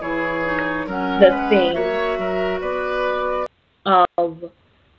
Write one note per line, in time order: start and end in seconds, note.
0.00 0.86 E3
0.00 0.43 E4
0.00 0.86 G#4
0.00 0.88 C#5
0.44 0.88 D#4
0.86 1.28 F#3
0.86 1.72 C#4
0.86 1.30 A#4
0.86 1.72 F#5
1.28 1.71 G#3
1.28 1.74 B4
1.72 2.18 A#3
1.72 3.46 F#4
1.72 2.18 C#5
1.72 2.59 E5
2.18 2.61 F#3
2.18 2.60 A#4
2.60 3.46 B3
2.60 3.46 B4
2.60 3.46 D5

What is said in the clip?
the things of